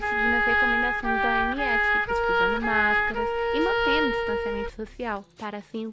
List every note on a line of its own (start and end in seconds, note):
0.00 1.03 G#4
1.03 1.55 G4
1.57 2.07 G#4
2.07 2.59 A#4
2.61 3.14 G#4
3.14 4.70 A#4